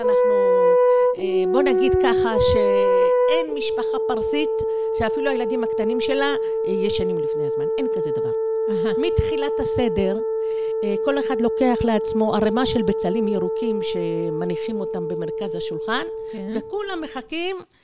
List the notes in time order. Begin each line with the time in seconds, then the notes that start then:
0.00 B4
1.17 F#4
2.31 B4
3.48 A4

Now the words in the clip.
אנחנו, אה, בוא נגיד ככה, שאין משפחה פרסית שאפילו הילדים הקטנים שלה אה, ישנים לפני הזמן. אין כזה דבר. אהה. מתחילת הסדר, אה, כל אחד לוקח לעצמו ערימה של בצלים ירוקים שמניחים אותם במרכז השולחן, כן. וכולם מחכים